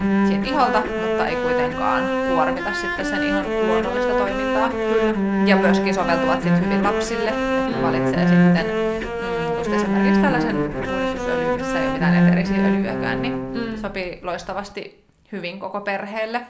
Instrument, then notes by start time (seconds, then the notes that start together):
cello
0.00 G3
0.44 C4
0.62 B3
0.87 A3
1.27 B3
1.72 C4
2.57 F4
3.01 D4
3.44 A3
3.84 B3
4.28 C4
4.71 A3
5.14 G3
5.99 C4
6.42 F3
6.62 G3
6.86 A3
7.07 A#3
7.29 C4
7.71 C3
8.14 F3
8.58 A3
9.03 A#3
9.65 G#3
9.86 G3
10.28 D#3
10.50 D3
10.72 C3
10.85 C4
11.16 B3
11.59 C4
11.99 F3
12.45 G3
12.84 C3